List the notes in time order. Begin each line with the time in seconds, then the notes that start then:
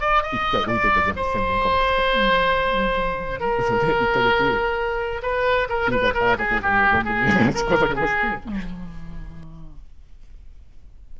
0.00 D5
0.23 D#5
0.67 D5
1.16 C5
3.39 A#4
5.22 B4
5.69 A#4
5.90 B4
6.14 A#4
6.38 G#4
6.62 G4
7.04 G#4
7.54 A#4
7.95 G#4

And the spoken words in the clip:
一回置いといた全部専門科目とか。うん勉強の方ね。それで1ヶ月 うだああだこうだもう論文見ながら試行錯誤して。あや